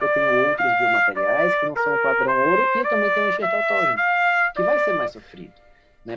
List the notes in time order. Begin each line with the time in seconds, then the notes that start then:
0.00 D5
0.57 F5
1.15 D5
1.76 A#4
2.27 C5
2.83 D5
3.41 E5
3.96 F5
4.56 D5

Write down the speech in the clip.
eu tenho outros biomateriais que não são o padrão ouro e eu também tenho um enxerto autógeno, que vai ser mais sofrido né,